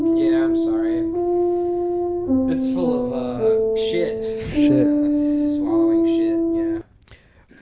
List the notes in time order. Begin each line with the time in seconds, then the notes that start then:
0.00 E4
1.13 F4
2.26 C4
2.81 B3
3.37 A3
4.53 D4
5.67 E4